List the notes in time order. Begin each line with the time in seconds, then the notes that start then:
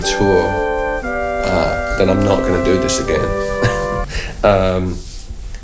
0.00 G3 D4 B4 G5
0.51 A3 C5
1.01 B3 G4 D5 F5
2.03 C4 C5 E5
3.03 G3 B4 D5
3.58 F4